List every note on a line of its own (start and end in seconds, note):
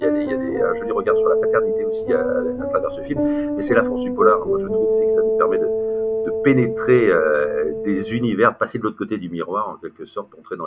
0.01 0.26 D4
0.26 0.52 C4
0.54 1.05 A#3
1.05 2.07 A3
2.07 2.58 B3
2.58 3.10 C#4
3.15 3.67 D4
3.67 4.17 B3
4.17 4.43 A3
4.46 4.67 G3
4.67 8.32 A3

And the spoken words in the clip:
Il y a des, il y un joli regard sur la paternité aussi à, travers ce film. Mais c'est la force du polar, moi je trouve, c'est que ça nous permet de, pénétrer euh, des univers, passer de l'autre côté du miroir en quelque sorte, entrer dans